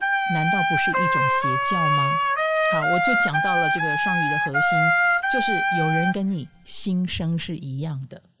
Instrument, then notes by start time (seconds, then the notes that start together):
trumpet
0.00 G5
0.93 C5
1.41 C#5
2.35 D#5
2.82 F5
3.32 G5
3.78 G#5
4.53 F5
5.22 G5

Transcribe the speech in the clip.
难道不是一种邪教吗？好，我就讲到了这个双鱼的核心，就是有人跟你心声是一样的。